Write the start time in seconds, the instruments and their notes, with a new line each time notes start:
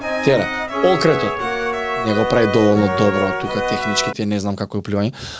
0.00 double bass C4, trombone D#4, trumpet D#5, violin G#5
0.36 violin F#5
0.68 double bass C#4, trombone G#4, trumpet C#5, violin E5
1.04 double bass B3
1.39 double bass A#3, trombone F#4, violin F#5
1.72 violin E5
2.06 double bass B3, trumpet B4, violin D#5
2.75 double bass F#3, trumpet A#4, violin C#5
3.44 double bass B3, trumpet B4, violin D#5
3.79 violin E5